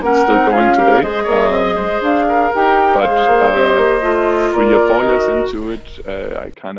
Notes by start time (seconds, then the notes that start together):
0.00 A#3 C#4 A#4 F#5
0.28 C4 D#4
0.50 C#4 F4 G#4 F5
0.76 G4 A#4
1.01 G#3 G#4 C5 D#5
1.23 A#3 C#5
1.49 C4 D#5
1.75 G#3 C5
2.01 D4 F5
2.28 A#4
2.53 D#4 G4 G5
3.00 G#3 G#4 C5 F5
3.26 A#3
3.51 C4 G4 D#5
3.76 A#3
4.01 A3 F4
4.52 A#3 A#4 D5
4.98 D#3 F#4 D#5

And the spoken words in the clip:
it's still going today, um, but uh, three or four years into it, uh, I kind